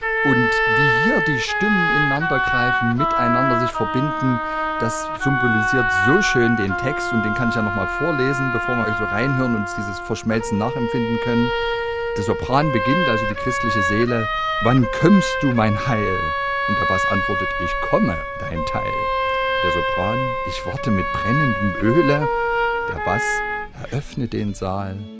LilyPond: \new Staff \with { instrumentName = "oboe" } { \time 4/4 \tempo 4 = 81 a'2 gis'4 fis'4 | e'4 dis'2 fis'4~ | fis'4 f'2.~ | f'2 ais'2~ |
ais'4 c''4 cis''4 dis''4 | c''4 cis''2.~ | cis''4 c''2. | cis''4. c''8 ais'4 gis'4 | }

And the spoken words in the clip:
Und wie hier die Stimmen ineinander greifen, miteinander sich verbinden, das symbolisiert so schön den Text und den kann ich ja nochmal vorlesen, bevor wir so reinhören und dieses Verschmelzen nachempfinden können. Der Sopran beginnt, also die christliche Seele, wann kömmst du mein Heil? Und der Bass antwortet, ich komme, dein Teil. Der Sopran, ich warte mit brennendem Öle. Der Bass, eröffne den Saal.